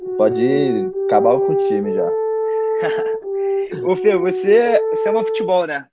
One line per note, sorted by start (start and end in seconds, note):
0.00 0.92 F#4
0.92 1.83 G4
1.83 3.21 A4
3.22 3.68 G4
3.70 4.62 F#4
4.62 5.53 A4